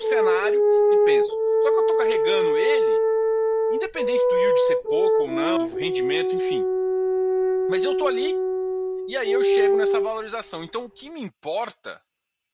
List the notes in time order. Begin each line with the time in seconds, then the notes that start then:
0.00 A4
0.39 G#4
1.28 A4
3.95 B4
4.84 A4
5.26 E4
5.72 F#4
9.23 G4